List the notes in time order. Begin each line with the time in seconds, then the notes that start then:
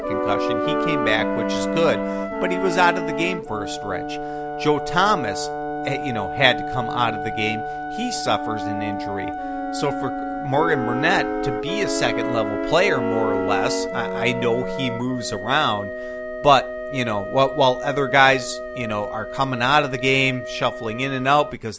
0.00 B3 D4 F#4 D5
0.62 A3
1.14 G3 B4 E5
2.29 A3 C#4 A4
3.42 D3 D4 F#5
8.23 D4
9.35 C#4
10.49 C4 D#4 G#4
11.63 C#4 E4 E5
12.76 A#3 C#4 F#4
13.88 F#3 F#4 A#4
15.02 B3 B4 D#5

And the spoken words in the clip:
concussion. He came back, which is good, but he was out of the game for a stretch. Joe Thomas, eh, you know, had to come out of the game. He suffers an injury. So for Morgan Burnett to be a second level player, more or less, I, I know he moves around, but you know, while, while other guys, you know, are coming out of the game, shuffling in and out because